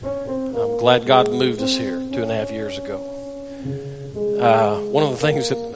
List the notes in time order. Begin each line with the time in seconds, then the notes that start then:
0.03 C#4
0.27 C4
0.53 A#3
1.04 G#3
1.58 C4
2.10 C#4
3.64 C#3
4.14 G#3
5.21 A#3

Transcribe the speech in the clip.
I'm glad God moved us here two and a half years ago. Uh, one of the things that